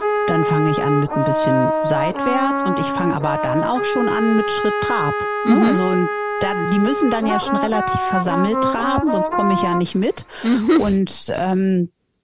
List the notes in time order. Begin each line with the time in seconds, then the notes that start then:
0.00 G#4
1.10 D#4
2.13 C#4
3.21 D#4
3.74 G#4
7.20 C#4
7.28 F#4
7.44 C#4
7.72 F#4
8.25 C#4
8.51 C4
8.81 C#4
9.06 D#4
9.30 F4